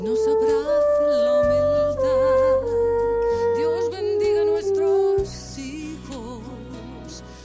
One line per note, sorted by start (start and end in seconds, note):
0.00 0.64 A4
0.64 1.96 D5
1.96 2.62 C5
2.62 3.94 A#4
3.96 4.62 G#4
4.62 5.27 G4